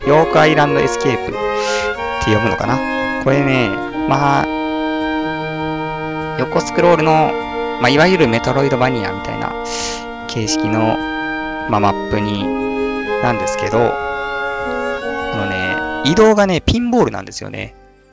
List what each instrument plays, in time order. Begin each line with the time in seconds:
0.00 tuba C#4, saxophone F4, violin G#4, oboe C#5
0.30 tuba C4
0.66 tuba A#3, violin A#4
0.97 saxophone F#4
1.30 tuba G#3, saxophone G#4, violin C5, oboe D#5
1.65 oboe F5
1.93 tuba A#3, saxophone A#4, violin C#5, oboe G5
2.59 tuba C4, saxophone D#4, violin C5, oboe G#5
3.26 tuba D4, saxophone F4, violin A#4, oboe F5
3.90 saxophone D#4, tuba D#4, oboe G5
5.22 tuba D#3
6.50 tuba A#3, saxophone D4, oboe F5
10.44 tuba D#4, saxophone D#4, oboe G5
11.72 tuba G3, oboe A#5
12.38 tuba C4, violin G#4, oboe G#5
13.03 tuba G#3, saxophone G#4, violin C5
13.69 tuba C#4, violin C#5, oboe F5
14.64 tuba B3
15.01 tuba A#3, saxophone C#4, oboe F#5
15.64 saxophone D#4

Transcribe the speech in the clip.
ヨークアイランドエクスプレスって読むのかな？これね、まあ、横スクロールの、まあ、いわゆるメトロイドバニアみたいな形式の、まあ、マップに、なんですけど、あのね、移動がね、ピンボールなんですよね。